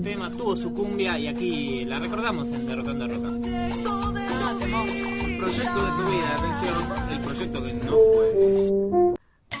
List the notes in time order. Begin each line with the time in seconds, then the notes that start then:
0.00 A#3
7.91 A3
8.33 G3
8.92 F4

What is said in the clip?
tema, tuvo su cumbia y aquí la recordamos en Derrocando a Roca. Ah, temón. El proyecto de tu vida, atención. El proyecto que no fue.